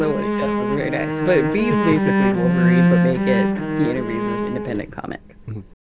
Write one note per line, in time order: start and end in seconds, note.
0.00 0.78 G#3
0.78 1.57 D#3
1.57 1.96 G#3
1.96 2.34 G3
2.34 3.13 F3
3.15 3.55 G3
3.58 3.95 D#3
3.95 4.74 G#3